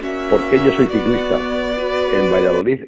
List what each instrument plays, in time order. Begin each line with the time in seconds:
0.00 cello A#3, viola C#4, violin F#4 E5
0.88 cello B3, viola B3, violin D5
1.76 viola F#4, violin B4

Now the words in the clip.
por qué yo soy ciclista en Valladolid.